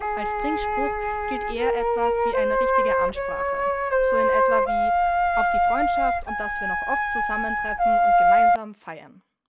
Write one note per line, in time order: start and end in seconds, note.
0.00 1.54 G#4
1.57 2.32 A#4
2.32 3.10 C5
3.14 3.90 C#5
3.90 4.66 C5
4.66 6.22 F5
6.26 7.78 G#5
7.78 8.56 F5